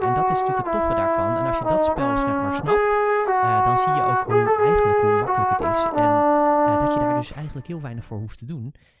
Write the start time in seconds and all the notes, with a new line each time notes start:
0.00 F#4
0.64 E4
1.63 D#4
1.98 C#4
2.67 G#4
3.27 F#4
4.30 G#4
4.46 A4
4.59 G#4
5.27 F#4
5.62 E4
5.93 D4